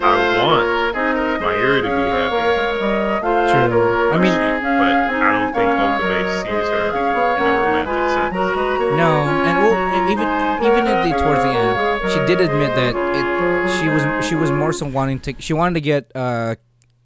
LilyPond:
<<
  \new Staff \with { instrumentName = "flute" } { \time 4/4 \tempo 4 = 130 f''4 cis''4 dis''2 | f''2 dis''4 f''4 | cis''4 dis''4 f''4 gis''4 | f''4 dis''2 f''4 |
fis''4 gis''4 ais''2 | gis''4 ais''4 gis''4 fis''4 | f''4 fis''8 f''8 dis''2 | cis''2 c''4 cis''4 | }
  \new Staff \with { instrumentName = "oboe" } { \time 4/4 c''4 ais'4 gis'8 ais'8 c''4 | cis''2. c''4 | ais'4 gis'2. | cis''2 c''4 cis''4~ |
cis''4 b'4 ais'8 b'8 cis''4~ | cis''2 c''4 cis''8 dis''8 | cis''2. c''4 | gis'1 | }
  \new Staff \with { instrumentName = "clarinet" } { \time 4/4 f'2 dis'4 gis'4~ | gis'4 ais'2 f'4~ | f'4 dis'4 cis'4 dis'4 | cis'4 ais'4 gis'2 |
cis'8 dis'8 f'4 fis'2 | f'4 fis'8 f'8 dis'4 ais'4 | gis'4 fis'8 gis'8 ais'4 gis'8 fis'8 | f'2 dis'4 f'4 | }
  \new Staff \with { instrumentName = "bassoon" } { \time 4/4 a4 ais4 c'4 gis4 | cis'8 c'8 ais8 gis8 g4 a4 | ais4 c'4 cis'4 c'4 | ais8 gis8 fis4 gis4 cis'8 b8 |
ais4 gis4 fis8 gis8 ais8 b8 | cis'4 fis4 gis4 ais8 c'8 | cis'8 c'8 ais8 gis8 fis4 gis4 | cis4 f8 fis8 gis4 cis4 | }
>>